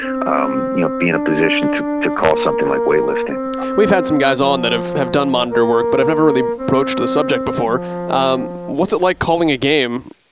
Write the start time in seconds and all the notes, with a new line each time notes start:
0.00 C4
1.09 D4
2.21 A#3
3.29 C4
4.40 F3
5.49 A#3
6.57 C4
7.66 F3